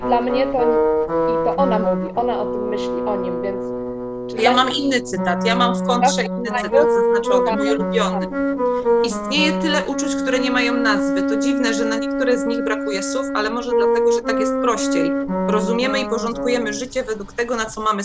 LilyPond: \new Staff \with { instrumentName = "bassoon" } { \time 4/4 \tempo 4 = 114 b,8 cis8 dis4 e4 fis4 | b,1~ | b,4.~ b,16 fis2~ fis16~ | fis16 gis8 ais4 b8 cis'8 fis4 cis'16~ |
cis'16 b8 ais8 gis8 fis4 cis'4~ cis'16~ | cis'1~ | cis'2 ais4 c'4 | cis'4 fis4 gis4 cis4 | }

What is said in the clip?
dla mnie to, i to ona mówi, ona o tym myśli, o nim, więc ja mam inny cytat, ja mam w kontrze inny cytat zaznaczony, mój ulubiony. Istnieje tyle uczuć, które nie mają nazwy. To dziwne, że na niektóre z nich brakuje słów, ale może dlatego, że tak jest prościej. Rozumiemy i porządkujemy życie według tego, na co mamy